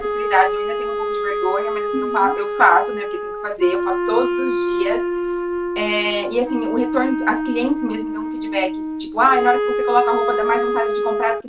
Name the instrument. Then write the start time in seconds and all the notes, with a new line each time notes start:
clarinet
0.00 G#4
3.58 F4
6.42 D#4
9.27 G#4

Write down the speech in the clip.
facilidade. Eu ainda tenho um pouco de vergonha, mas assim, eu, fa eu faço, né? Porque tenho que fazer, eu faço todos os dias. É, e assim, o retorno, as clientes mesmo dão um feedback, tipo, ah, na hora que você coloca a roupa dá mais vontade de comprar do que